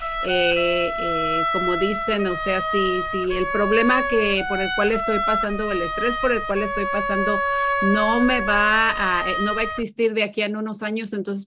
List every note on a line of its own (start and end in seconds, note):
0.00 0.27 E5
0.27 0.55 F#5
0.55 2.18 E5
2.18 3.27 D#5
3.29 4.36 C#5
4.36 4.91 F#5
4.92 5.46 E5
5.48 6.54 D#5
6.54 8.72 C#5
8.72 9.81 D#5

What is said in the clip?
Eh, eh, como dicen, o sea, si, si el problema que por el cual estoy pasando el estrés por el cual estoy pasando no me va a, eh, no va a existir de aquí a unos años, entonces,